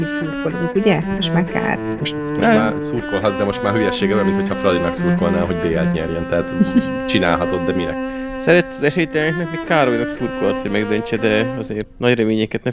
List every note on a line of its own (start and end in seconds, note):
0.00 0.25 D4
0.25 0.50 C#4
0.51 0.76 B3
0.76 1.01 A3
1.02 1.22 G3
1.22 1.47 E3
1.50 1.73 A3
1.73 1.98 A2
2.00 2.99 D3
2.99 3.24 D4
3.25 3.49 C4
3.49 3.98 B3
3.98 4.48 G3
4.49 4.97 C4
4.97 5.18 F3
5.18 5.43 G3
5.47 5.72 A3
5.73 5.96 F3
5.96 9.18 C4
9.18 9.43 F4
9.43 9.66 E4
9.66 10.16 D4
10.19 10.66 C4
10.66 11.15 A#3
11.17 11.66 C4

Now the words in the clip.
is szurkolunk, ugye? Most már kár. Most, Most Nem. már szurkolhatsz, de most már hülyesége olyan, mintha Fradinak szurkolnál, hogy BL-t nyerjen. Tehát csinálhatod, de minek? Szeret az esélyteleneknek még Károlynak szurkolhatsz, hogy megdöntse, de azért nagy reményeket ne